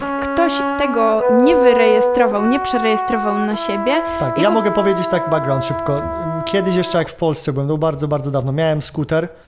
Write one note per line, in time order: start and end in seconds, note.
0.00 1.17 C#4
1.17 2.35 B3
2.35 3.51 F#4
3.51 7.04 E4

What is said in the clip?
Ktoś tego nie wyrejestrował, nie przerejestrował na siebie. Tak, ja mogę powiedzieć tak background szybko. Kiedyś jeszcze jak w Polsce byłem, to bardzo, bardzo dawno, miałem skuter